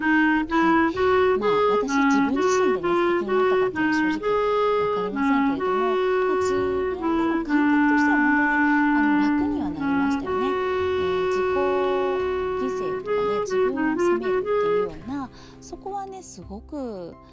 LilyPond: \new Staff \with { instrumentName = "clarinet" } { \time 4/4 \tempo 4 = 129 dis'4 e'4 fis'4 gis'4 | cis'4 fis'4 f'4 fis'4 | dis'4 gis'2 cis'4 | fis'2. e'4 |
d'1~ | d'4 cis'4 fis'2~ | fis'1 | gis'4 fis'8 dis'8 f'8 fis'8 gis'4 | }